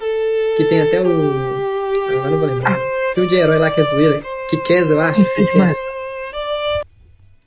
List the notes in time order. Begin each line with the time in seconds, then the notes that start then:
0.00 A4
1.04 G4
2.62 C5
3.15 D5
4.23 C5
6.33 D5